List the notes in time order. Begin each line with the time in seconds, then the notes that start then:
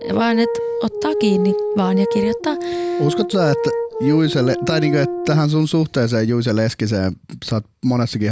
0.00 A#4
0.89 G#4
1.80 A#4
2.40 F4
3.30 A#4
3.91 A4
4.23 F4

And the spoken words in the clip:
vaan että ottaa kiinni vaan ja kirjoittaa. Uskotko sä, että Juiselle, tai niinku, että tähän sun suhteeseen Juise Leskiseen, sä oot monessakin